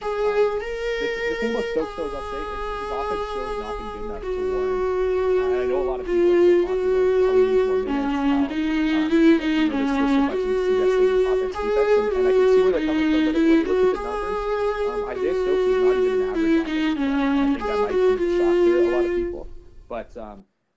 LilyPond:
\new Staff \with { instrumentName = "viola" } { \time 4/4 \tempo 4 = 99 gis'4 ais'2 gis'4~ | gis'2. fis'4~ | fis'2 f'4 fis'4~ | fis'4 cis'4 dis'4 e'8 dis'8 |
cis'4 fis'2 gis'4 | fis'4 dis'4 e'8 fis'8 gis'4~ | gis'4 fis'2 e'8 dis'8 | cis'4 gis'8 fis'8 f'2 | }